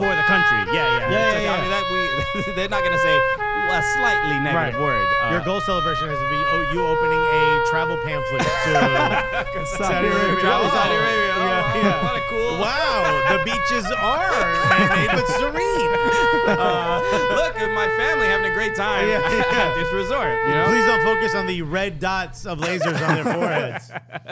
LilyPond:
\new Staff \with { instrumentName = "oboe" } { \time 4/4 \tempo 4 = 89 gis'4 ais'8 c''8 cis''2 | c''4 gis'2 cis''4 | dis''4 cis''4 ais'2 | c''2 cis''2~ |
cis''2. c''4 | cis''8 dis''8 cis''4. b'8 ais'4~ | ais'4 b'4 a'2 | b'2 a'2 | }